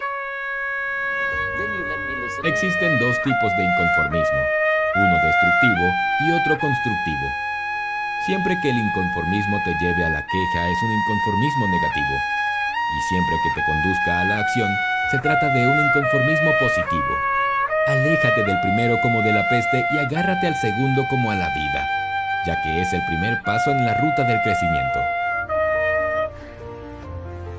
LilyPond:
\new Staff \with { instrumentName = "trumpet" } { \time 4/4 \tempo 4 = 73 cis''2. dis''4 | f''4 dis''4 f''4 g''4 | gis''1~ | gis''8 ais''2 gis''4 ais''8~ |
ais''8 gis''4 fis''4 f''4 dis''8~ | dis''8 cis''4 dis''4 f''4.~ | f''8 g''2.~ g''8~ | g''8 f''2~ f''8 dis''4 | }